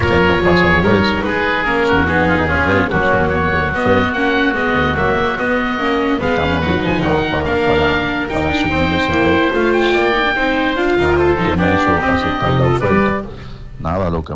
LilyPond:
<<
  \new Staff \with { instrumentName = "oboe" } { \time 4/4 \tempo 4 = 145 cis''2. b'4 | ais'4 gis'2 fis'4 | cis''4 dis''4 fis''4 dis''4 | e''4 dis''2 f''4 |
fis''8 gis''8 fis''4 f''2 | g''2. f''8 g''8~ | g''2 f''4 c''4 | d''4 dis''2 d''4 | }
  \new Staff \with { instrumentName = "oboe" } { \time 4/4 ais'4 gis'4 ais'4 gis'4~ | gis'8 fis'4 f'16 dis'16 f'4 cis'4 | fis'1~ | fis'2. b'4~ |
b'4 ais'2.~ | ais'4 c''2. | d''4 c''4. ais'8 a'4 | g'2~ g'8 a'8 b'4 | }
  \new Staff \with { instrumentName = "viola" } { \time 4/4 f'2 dis'2 | cis'4 dis'4 cis'8 b8 ais4~ | ais4 b4 cis'4 b4 | ais4 b4 cis'4 b8 cis'8 |
dis'2 d'2 | dis'2 e'4 f'4~ | f'8 dis'16 d'16 dis'4 f'4. dis'8 | d'4 c'8 d'8 dis'8 f'8 g'4 | }
  \new Staff \with { instrumentName = "double bass" } { \time 4/4 ais4 f4 g4 gis4 | ais4 b4 cis'4 fis4~ | fis4 b4 ais4 gis4 | fis4 b4 ais4 gis4 |
fis8 f8 dis4 ais2 | dis'8 d'8 c'4 ais4 a4 | ais4 c'4 d'8 dis'8 f'8 f8 | b4 c'4 c4 g4 | }
>>